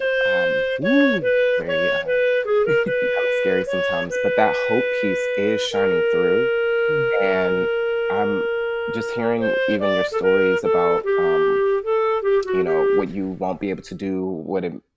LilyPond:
\new Staff \with { instrumentName = "clarinet" } { \time 4/4 \tempo 4 = 147 c''2 cis''4 b'4 | cis''4 b'4 gis'8 ais'8 b'4~ | b'4 cis''4 b'2~ | b'2 ais'2~ |
ais'1~ | ais'2. c''4 | d''8. a'16 ais'4 a'4 g'4~ | g'4 a'4 g'8 fis'8 g'4 | }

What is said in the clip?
um very uh kind of scary sometimes, but that hope piece is shining through. Mm. And I'm just hearing even your stories about um, you know, what you won't be able to do, what it,